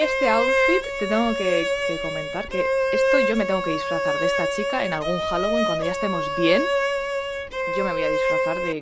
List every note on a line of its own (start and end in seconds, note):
0.00 0.82 C5
0.82 2.48 C#5
2.50 3.33 C5
3.33 5.00 C#5
5.02 5.81 D#5
5.81 7.48 C#5
7.51 8.73 C5